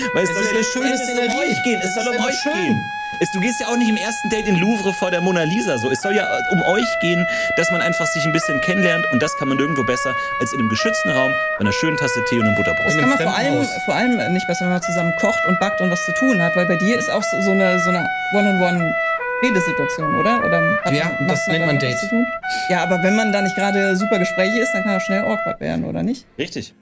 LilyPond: \new Staff \with { instrumentName = "trumpet" } { \time 4/4 \tempo 4 = 75 b'4 fis''2 gis''4~ | gis''2.~ gis''8 fis''8~ | fis''8 e''2 dis''4 cis''8~ | cis''4. dis''4 b'4 e''8~ |
e''8 fis''2 e''4 dis''8~ | dis''4. e''4 fis''4 e''8 | b'4 cis''8 d''8 e''2 | fis''2 e''2 | }